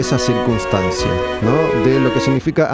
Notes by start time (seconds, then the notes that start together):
0.00 B3 F#4 D#5
0.48 A#3 F#4 A#4 C#5
0.95 B3 B4 D#5
1.40 E4 G#4 B4
1.90 D#4 A#4 C#5
2.13 C#4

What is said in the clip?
esa circunstancia, ¿no? De lo que significa